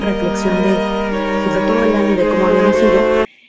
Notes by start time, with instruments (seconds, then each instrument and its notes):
0.00 cello G3, viola A#3, violin A#4 D#5
1.11 viola D#4, violin C#5
2.17 cello G#3, violin G#4 C5
2.73 cello A3, violin F#4